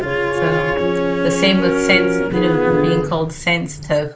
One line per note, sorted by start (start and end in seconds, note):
0.00 0.78 C#3
0.00 0.76 F4
0.00 1.55 G#4
0.00 1.56 C#5
0.78 1.53 F3
0.78 2.29 C#4
1.53 1.91 F#3
1.53 2.31 F#4
1.53 2.32 A#4
1.92 2.30 F3
2.30 2.68 D#3
2.30 3.08 B3
2.30 3.09 F4
2.30 3.08 G#4
2.69 3.07 D3